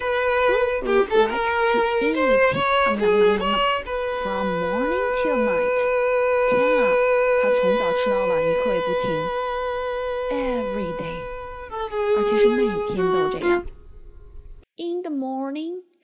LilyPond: \new Staff \with { instrumentName = "violin" } { \time 4/4 \tempo 4 = 141 b'2 g'8 a'8 ais'4~ | ais'4 c''4 cis''4 gis'4 | cis''4 b'2.~ | b'1~ |
b'1~ | b'1~ | b'2.~ b'8 a'8 | gis'2~ gis'8 fis'4 f'8 | }